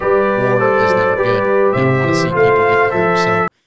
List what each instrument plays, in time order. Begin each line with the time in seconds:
0.00 tuba G3, trombone G4, horn B4, trumpet D5
0.59 trombone A4, horn C5
0.87 tuba F#3
1.16 tuba G3, trombone G4, horn B4
1.71 tuba C3, horn C5, trumpet E5
2.03 tuba E3
2.31 tuba A3, trombone F4, trumpet F5
2.90 tuba F3, trombone A4, trumpet E5